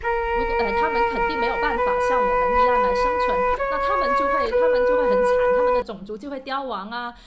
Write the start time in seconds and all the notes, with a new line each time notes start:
0.02 A#4
1.77 B4
3.58 C#5
4.50 B4